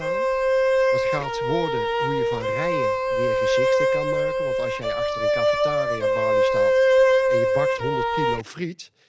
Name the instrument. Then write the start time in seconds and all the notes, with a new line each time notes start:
violin
0.00 C5
1.22 A#4
2.41 C5
4.82 D5
6.00 C5
7.78 A#4